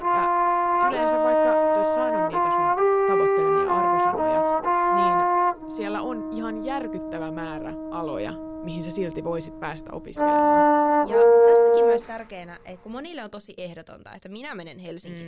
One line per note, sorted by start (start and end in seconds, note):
0.00 0.92 F4
0.93 2.31 D#4
2.32 2.77 F4
2.77 3.67 G4
3.67 4.13 F4
4.17 4.63 D#4
4.64 5.54 F4
5.54 10.16 D#4
10.16 11.08 D4
11.08 12.00 A#3